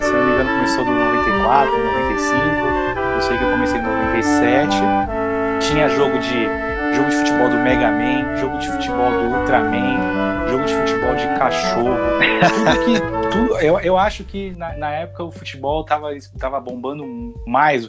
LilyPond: <<
  \new Staff \with { instrumentName = "flute" } { \time 4/4 \tempo 4 = 142 d''4 a''2 ais''4~ | ais''4 a''2 g''4~ | g''2 fis''4 g''4 | e''1 |
fis''2.~ fis''8 e''8 | fis''1 | e''2 fis''4 e''4 | d''4 cis''4 b'4 cis''4 | }
  \new Staff \with { instrumentName = "oboe" } { \time 4/4 a'2 d''4. c''8 | d''2~ d''8 c''8 b'4~ | b'4 a'2 b'4 | a'1~ |
a'1~ | a'4 cis''4 fis'4 b'4~ | b'4 a'2 gis'8 a'8 | b'4. a'4 gis'8 a'4 | }
  \new Staff \with { instrumentName = "clarinet" } { \time 4/4 fis'4 e'4 fis'4 g'4~ | g'2 fis'4 g'4 | d'4 e'4 d'2 | cis'1 |
d'1~ | d'4 cis'4 d'2~ | d'4 cis'4 d'8 cis'8 b4 | e'1 | }
  \new Staff \with { instrumentName = "bassoon" } { \time 4/4 d'4 cis'4 d'4 g8 a8 | ais8 c'8 d'2 e'4 | b4 c'4 d'4 g4 | a1 |
d'1~ | d'8 cis'8 b8 ais8 b8 a8 g8 fis8 | g8 e8 a4 d4 e8 fis8 | gis4 a4 e4 a4 | }
>>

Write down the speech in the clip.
Se não me engano, começou do 94, 95. Eu sei que eu comecei em 97. Tinha jogo de jogo de futebol do Mega Man, jogo de futebol do Ultraman, jogo de futebol de cachorro. Tudo que. tudo, eu, eu acho que na, na época o futebol tava, tava bombando mais do